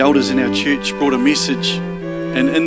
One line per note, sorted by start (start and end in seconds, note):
0.00 0.67 G2
0.00 0.64 G3
0.00 0.65 D4
0.00 2.00 B4
0.64 1.33 G3
0.64 1.98 D4
0.64 2.65 G4
1.34 1.99 F3
1.99 2.66 E3
1.99 2.66 E4
1.99 2.66 C#5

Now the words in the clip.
elders in our church, brought a message, and in